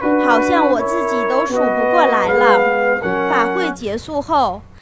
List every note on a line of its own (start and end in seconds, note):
0.00 0.75 D4
0.00 0.75 F#4
0.00 0.75 B4
0.75 1.48 C#4
0.75 1.50 E4
0.75 1.50 A#4
0.75 1.53 C#5
1.48 2.23 B3
1.48 2.25 F#4
1.48 3.00 B4
1.55 2.28 D#5
2.25 3.00 G#3
2.25 3.00 B3
2.25 3.01 F5
3.00 3.78 F#3
3.00 3.78 C#4
3.00 3.75 A#4
3.00 3.76 F#5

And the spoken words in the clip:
好像我自己都数不过来了。法会结束后。